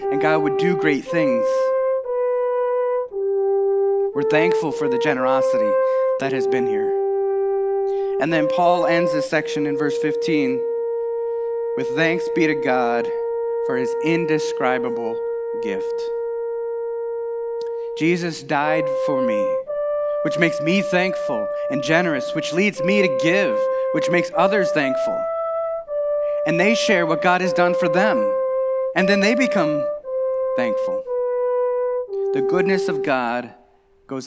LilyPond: \new Staff \with { instrumentName = "horn" } { \time 4/4 \tempo 4 = 58 g'4 c''4 b'4 g'4 | a'8 ais'8 c''4 g'2 | c''4 ais'2.~ | ais'1~ |
ais'2 c''4 d''4~ | d''2 c''4. d''8 | e''4 d''4. c''4. | d''4 c''4 b'4 g'4 | }